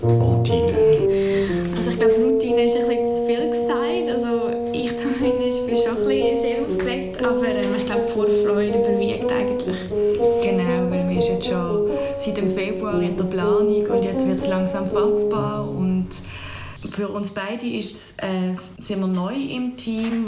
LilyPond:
\new Staff \with { instrumentName = "tuba" } { \time 4/4 \tempo 4 = 121 ais,4 ais8 a8 g4 f4 | a4 ais2.~ | ais2~ ais8 b4 ais8 | gis8 ais4 fis4 b4. |
ais8 gis4 ais4 b4 fis8 | gis8 ais4 b8 cis'8 ais8 b8 gis8 | cis'4 fis4 f8 fis8 gis4 | ais8 c'8 cis'4 gis4 cis4 | }